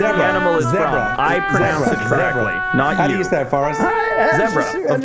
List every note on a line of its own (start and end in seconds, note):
0.00 0.60 D4
0.62 0.91 E4
0.91 1.18 F#4
1.18 1.78 G4
1.81 3.60 F#4
3.60 4.80 A4